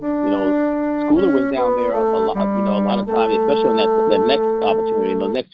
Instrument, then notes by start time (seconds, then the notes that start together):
bassoon
0.00 D4
1.14 C#4
1.55 B3
1.91 A3
2.34 G3
3.05 A3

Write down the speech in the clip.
you know, Schooler was down there a, a lot. You know, a lot of times, especially on that that next opportunity, and the next